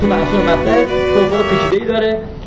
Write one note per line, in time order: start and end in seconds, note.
0.00 1.27 B3
0.00 0.64 D4
0.00 0.86 F#4
0.00 0.65 B4
0.64 0.85 E4
0.64 0.86 C#5
0.85 1.29 F#4
0.85 1.29 B4
0.85 1.31 D5
1.27 1.70 A#3
1.27 1.71 G4
1.27 1.71 C#5
1.27 1.71 E5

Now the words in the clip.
تو معصوم مطرحه که افق پیچیده ای داره.